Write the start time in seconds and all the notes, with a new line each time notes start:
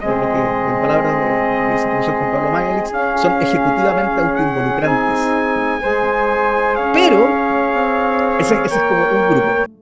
0.00 G#3 C4 G#4 D#5
2.90 C#4 F5
4.35 F#5
4.82 C4 D#4 G#5
5.81 G#3 G#4 C5
6.75 C#4 C#5 F5
7.73 C4
8.69 A#3 A#4 G5